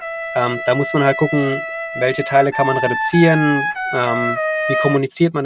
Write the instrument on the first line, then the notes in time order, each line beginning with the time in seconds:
trumpet
0.00 E5
2.51 A5
3.11 G#5
3.75 F#5
4.05 E5
4.36 D#5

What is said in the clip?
Ähm, da muss man halt gucken, welche Teile kann man reduzieren, ähm, wie kommuniziert man